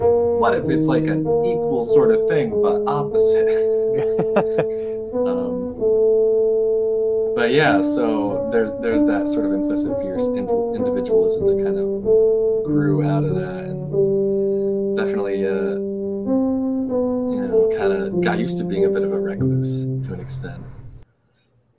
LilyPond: \new Staff \with { instrumentName = "tuba" } { \time 4/4 \tempo 4 = 96 ais4 dis4 ais4 a4 | gis4 a2.~ | a16 b4 a2~ a8.~ | a16 d'4 cis'4 d'4. cis'16~ |
cis'16 b8 ais8 b8 a8 g4 a8.~ | a16 d4 fis4 g4.~ g16~ | g2 c'4 b4 | a8 g8 f4 g4 c4 | }